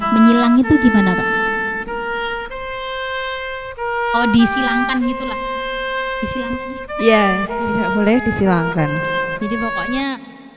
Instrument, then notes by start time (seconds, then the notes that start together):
oboe
0.00 E4
0.63 A4
1.86 A#4
2.49 C5
3.77 A#4
4.38 G4
5.00 C5
6.88 D5
7.49 A#4
8.11 G#4
8.44 A#4
8.77 C5
9.40 C#5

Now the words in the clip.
Menyilang itu gimana kak? Oh disilangkan gitulah, disilangkan gitu. Iya, tidak boleh disilangkan. Jadi pokoknya